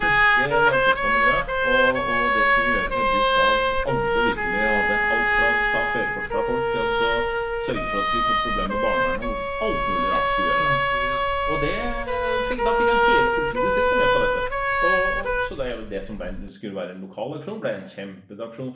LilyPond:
\new Staff \with { instrumentName = "oboe" } { \time 4/4 \tempo 4 = 124 gis'4 ais'8 c''8 cis''4 c''4 | cis''2 c''2 | ais'4 gis'2.~ | gis'4 ais'2. |
dis''2 c''4 cis''4~ | cis''1~ | cis''4 b'4 ais'2 | b'2 cis''4. b'8 | }